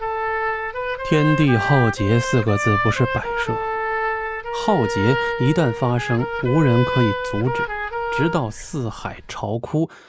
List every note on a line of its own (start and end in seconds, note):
0.00 0.74 A4
0.74 0.98 B4
0.98 1.46 C5
1.46 1.96 G4
1.96 2.46 C5
2.47 2.95 D5
2.95 3.20 C5
3.23 3.45 A#4
3.45 4.43 A4
4.43 5.92 A#4
5.96 6.18 G#4
6.18 6.43 A#4
6.44 7.43 B4
7.45 7.68 A#4
7.68 7.91 G#4
7.91 8.40 A#4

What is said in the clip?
，“天地浩劫”四个字不是摆设，浩劫一旦发生，无人可以阻止，直到四海潮枯，